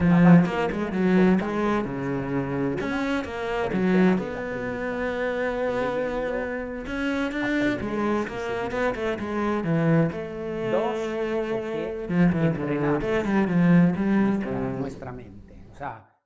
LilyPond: \new Staff \with { instrumentName = "cello" } { \time 4/4 \tempo 4 = 129 f4 ais8 gis8 fis4 gis4 | cis2 cis'4 ais4 | fis4 b2.~ | b2~ b8. cis'4 d'16~ |
d'8. gis4 ais4 b8 a8 gis16~ | gis8. e4 a2~ a16~ | a2 f8 e8 d4 | a8 g8 f4 g4 c4 | }